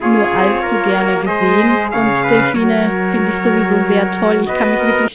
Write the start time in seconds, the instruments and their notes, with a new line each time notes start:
0.00 cello C#4, saxophone F4, trumpet G#4 C#5
0.34 cello C4
0.61 cello A#3, trumpet A#4
0.94 saxophone F#4
1.23 cello G#3, saxophone G#4, trumpet C5 D#5
1.91 cello C#3, trumpet C#5 F5
2.23 trumpet B4
2.53 cello F#3, saxophone F#4, trumpet A#4 C#5
4.46 cello B3, trumpet B4 D#5
4.79 trumpet A#4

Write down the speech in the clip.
nur allzu gerne gesehen. Und Delfine finde ich sowieso sehr toll. Ich kann mich wirklich